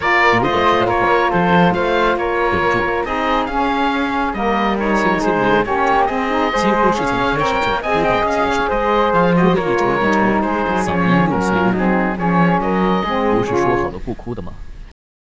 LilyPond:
<<
  \new Staff \with { instrumentName = "oboe" } { \time 4/4 \tempo 4 = 138 d''4 dis''4 cis''4 c''4 | f''4 cis''2 dis''4 | f''2 dis''4 cis''4 | c''4 cis''4 dis''2 |
f''4 g''4 gis''8 g''8 f''4 | dis''4 f''8 dis''8 cis''2 | c''4 cis''4 ais'4 gis'4 | cis''4 dis''2 cis''4 | }
  \new Staff \with { instrumentName = "flute" } { \time 4/4 ais'4 c''4 ais'4 a'4 | c''4 ais'2 gis'4~ | gis'2 ais'2 | gis'4 g'4 gis'4 c''4 |
cis''2 dis''4. cis''8 | c''2 ais'2 | gis'2 fis'8 f'8 dis'4 | gis'4 ais'4 gis'2 | }
  \new Staff \with { instrumentName = "saxophone" } { \time 4/4 f'1~ | f'2. dis'4 | cis'2 ais4 dis'4~ | dis'4 cis'4 c'8 dis'8 gis'4~ |
gis'4 ais'4 gis'2~ | gis'4. fis'8 f'4 dis'4~ | dis'4 cis'2 c'4 | cis'2 c'4 f'4 | }
  \new Staff \with { instrumentName = "cello" } { \time 4/4 ais4 a4 ais4 f4 | a4 ais2 c'4 | cis'2 g2 | gis4 ais4 c'4 gis4 |
cis'4 c'8 ais8 c'4 cis'4 | gis4 f4 ais8 gis8 g4 | gis8 fis8 f4 fis2 | f4 fis4 gis4 cis4 | }
>>